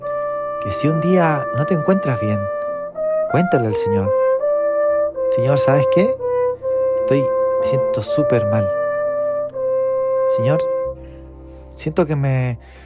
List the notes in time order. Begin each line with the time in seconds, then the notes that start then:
0.00 D5
2.95 D#5
3.29 F5
3.68 A#4
4.03 C5
4.39 D5
5.14 C5
6.19 B4
6.61 C5
8.06 D5
9.53 C5